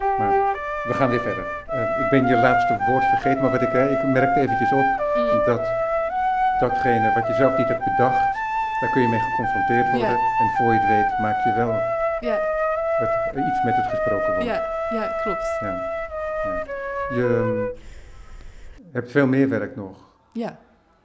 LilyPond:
\new Staff \with { instrumentName = "flute" } { \time 4/4 \tempo 4 = 108 g'4 d''2 e''4 | f''4 g''8. f''16 e''4. f''8 | g''4 d''4 e''4 fis''4 | g''4 e''4 g''4 a''4~ |
a''4 g''4 a''4 g''4 | fis''4 e''4 dis''4 e''4 | fis''4 dis''4 e''2~ | e''4 dis''4 cis''4 b'4 | }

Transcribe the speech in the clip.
Maar we gaan weer verder. Ik ben je laatste woord vergeten, maar wat ik, ik merkte eventjes op Mm. dat datgene wat je zelf niet hebt bedacht, daar kun je mee geconfronteerd worden. Ja. En voor je het weet, maak je wel Ja, het, iets met het gesproken woord. ja, ja klopt. Ja, ja. Je um, hebt veel meer werk nog, Ja,